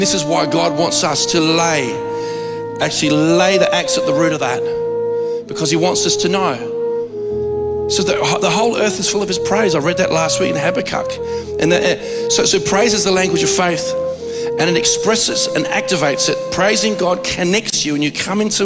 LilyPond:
\new Staff \with { instrumentName = "horn" } { \time 4/4 \tempo 4 = 110 d'2 ais'2~ | ais'4. c''8 d''4 c''4 | ais'2 gis'2 | ais'4 gis'2. |
fis'8 gis'8 ais'4 cis''2 | c''8 ais'8 gis'4 ais'4 gis'4 | g'4 c''4 ais'2 | c''1 | }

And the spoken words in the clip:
this is why God wants us to lay, actually lay the axe at the root of that. Because He wants us to know. So the, the whole earth is full of His praise. I read that last week in Habakkuk. And the, uh, so, so praise is the language of faith and it expresses and activates it. Praising God connects you and you come into